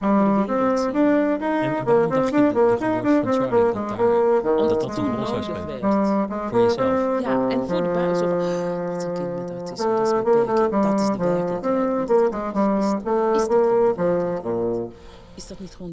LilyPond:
\new Staff \with { instrumentName = "bassoon" } { \time 4/4 \tempo 4 = 129 g4 c'4 d'4 dis'4 | ais8 c'8 d'8 ais8 dis'8 d'8 c'8 ais8 | gis8 ais4 dis4 gis4.~ | gis8 g4 gis8 ais8 c'4 c8~ |
c8 f2.~ f8~ | f4 a4 ais8 a8 g4 | f4 c'4 ais8 gis8 g4 | a4 ais4 f4 ais,4 | }